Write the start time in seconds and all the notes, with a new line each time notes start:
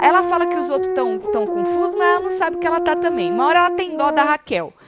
0.00 F4
0.71 F#4
1.23 G#4
1.46 F4
1.92 G#4
2.16 F#4
2.45 F4
3.86 D#4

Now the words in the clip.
ela fala que os outros estão tão confusos, mas ela não sabe o que ela tá também. Uma hora ela tem dó da Raquel.